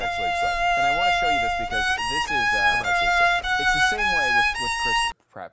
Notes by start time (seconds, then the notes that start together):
0.00 F5
1.70 F#5
1.97 A#5
2.27 G#5
2.83 F5
3.43 F#5
3.97 G#5
4.54 A#5